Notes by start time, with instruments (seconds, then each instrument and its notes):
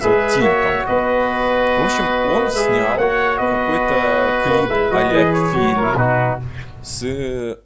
0.00 tuba G#3, trombone G#4, oboe B4, trumpet E5
0.40 tuba A#3, trombone F#4, oboe C#5
0.86 tuba B3, oboe B4, trumpet D#5
2.33 tuba A#3
2.53 tuba G#3, trombone G#4, trumpet E5
2.97 tuba A#3, trombone F#4, oboe C#5, trumpet F#5
3.37 tuba B3, oboe B4, trumpet D#5
4.47 tuba A#3
4.68 tuba G#3, trombone E4, trumpet E5
4.90 tuba F#3, trombone F#4, trumpet D#5
5.10 tuba E3, trombone G#4
5.33 trumpet C#5
5.53 tuba F#3, trombone F#4
5.76 trombone E4, oboe A#4
5.95 tuba B2, trombone D#4, oboe F#4, trumpet B4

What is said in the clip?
зовут Тиль, по-моему. В общем, он снял какой-то клип а фильм с